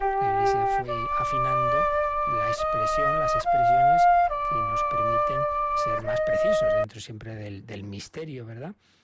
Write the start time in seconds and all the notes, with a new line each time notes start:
0.00 G4
0.86 D5
2.56 D#5
3.44 F5
4.29 D5
6.03 D#5